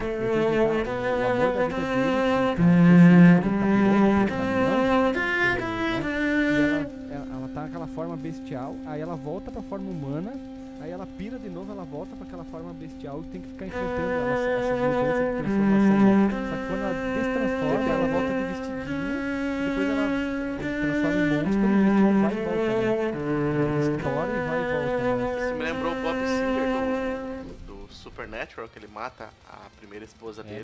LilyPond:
\new Staff \with { instrumentName = "cello" } { \time 4/4 \tempo 4 = 70 a4 b4 c'4 f4 | g4 c'4 f'8 e'8 d'4 | c'1~ | c'1 |
b2 g4 c'4~ | c'2 cis'2 | d'4 g4 a4 d4 | b2 c'2 | }